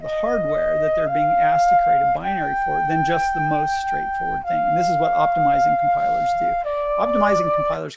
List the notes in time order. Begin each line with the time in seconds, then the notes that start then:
0.00 D#5
1.06 F5
2.22 G5
4.43 F5
6.64 D5